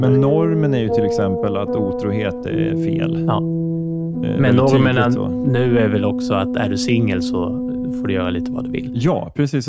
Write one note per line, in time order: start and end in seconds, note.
0.00 0.82 G#3
0.87 1.65 A#3
1.65 2.47 B3
2.50 4.13 E3
4.13 9.06 B3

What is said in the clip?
Men normen är ju till exempel att otrohet är fel. Ja. Eh, Men normerna så. nu är väl också att är du singel så får du göra lite vad du vill. Ja, precis.